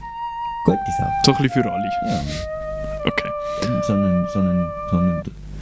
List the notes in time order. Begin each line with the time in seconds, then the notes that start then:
0.00 A#5
0.69 G5
1.48 F5
2.24 D#5
2.98 D5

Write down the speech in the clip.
Gute Sache. So ein bisschen für alle. Ja. Okay. So einen, so einen, so einen